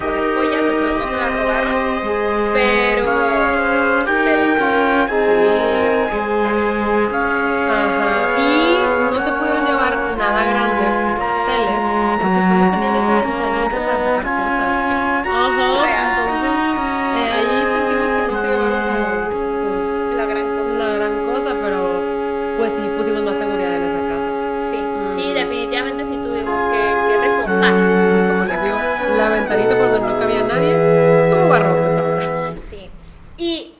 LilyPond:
<<
  \new Staff \with { instrumentName = "trumpet" } { \time 4/4 \tempo 4 = 59 dis''2. f''4 | g''4 gis''2 f''4~ | f''4 fis''4 gis''4 ais''4~ | ais''2 gis''4 ais''4~ |
ais''4 gis''4 fis''4 f''4~ | f''1~ | f''2 gis''4 fis''4 | gis''4 fis''8 e''2~ e''8 | }
  \new Staff \with { instrumentName = "viola" } { \time 4/4 ais'4 c''2 cis''8 c''8 | ais'4 gis'8 ais'8 c''4 cis''4~ | cis''2 b'4 cis''4~ | cis''1 |
dis''2 c''4 cis''4~ | cis''1~ | cis''2 gis'4 a'4 | b'4 a'8 gis'2~ gis'8 | }
  \new Staff \with { instrumentName = "trombone" } { \time 4/4 g'2 gis'2 | g'8 f'8 dis'4 gis'2~ | gis'4 cis'4 f'2 | fis'4 cis'8 dis'8 f'4 fis'4~ |
fis'4 gis'2.~ | gis'1~ | gis'2 f'4 cis'4 | e'8 cis'8 dis'4 b2 | }
  \new Staff \with { instrumentName = "cello" } { \time 4/4 dis'4 c'4 gis4 cis'4 | dis'8 cis'8 c'4 gis4 cis'4 | b4 ais4 gis4 ais8 gis8 | fis8 gis8 ais8 b8 cis'4 fis'8 f'8 |
dis'8 cis'8 c'4 gis4 cis'4~ | cis'1~ | cis'2. fis4 | b4 b,4 e2 | }
>>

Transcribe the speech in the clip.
con las joyas, Ajá. entonces no se las robaron. Pero, pero sí, Sí. esa fue otra vez que nos han robado. Ajá. Y no se pudieron llevar nada grande como las teles porque solo tenían esa ventanita para sacar cosas. Sí. Ajá. Real. Entonces, eh, ahí sentimos que no se llevaron como, pues, La gran cosa. la gran cosa, pero pues sí pusimos más seguridad en esa casa. Sí, sí, definitivamente sí tuvimos que, que reforzar. Y como les digo, la ventanita por donde no cabía nadie tuvo barrotes ahora. Sí. Y